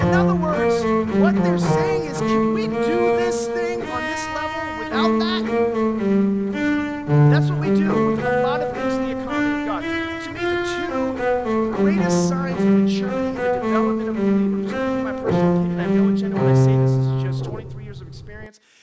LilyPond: \new Staff \with { instrumentName = "double bass" } { \time 4/4 \tempo 4 = 110 f4 ais8 a8 g8 f8 dis4 | a4 ais2 dis'4~ | dis'4 a4 ais8 a8 g4 | d'4 d4 g8 a8 b4 |
c'4 d'4 e'4 f'4 | c'8 b8 a8 g8 f4 g4 | c'8 b8 a4 g4 c'4 | f4 g4 c2 | }